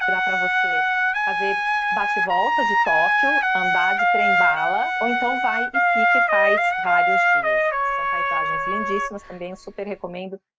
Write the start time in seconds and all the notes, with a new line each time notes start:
0.00 F#5
1.14 G#5
2.29 A#5
2.86 G#5
3.42 F#5
3.98 F5
4.56 F#5
5.73 F5
6.28 D#5
6.57 F5
6.71 F#5
6.86 F5
7.43 D#5
7.71 C#5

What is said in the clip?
Dá para você fazer bate-volta de Tóquio, andar de trem-bala, ou então vai e fica e faz vários dias. São paisagens lindíssimas também, super recomendo,